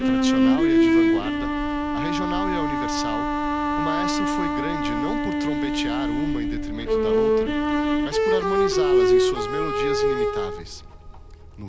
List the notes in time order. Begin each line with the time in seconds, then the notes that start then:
0.00 C4
0.58 E4
1.24 D4
6.86 A3
7.46 D4
8.11 A4
8.41 G4
8.72 F#4
9.34 G#4